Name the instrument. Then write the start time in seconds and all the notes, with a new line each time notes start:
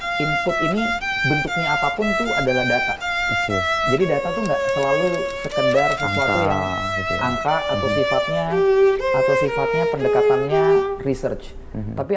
violin
0.00 F5
0.48 E5
0.76 F5
1.00 G5
1.47 F5
2.01 E5
2.25 F5
2.47 G5
3.00 F5
3.49 E5
4.00 C#5
5.50 D5
5.75 E5
5.97 F5
6.50 E5
7.47 D5
8.50 G4
8.99 C5
9.46 A#4
9.99 G#4
10.49 G4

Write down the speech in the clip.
input ini bentuknya apa pun tuh adalah data Oke. jadi data tuh nggak selalu sekedar sesuatu Angka, yang gitu ya. angka atau sifatnya atau sifatnya pendekatannya research. Mhm. Tapi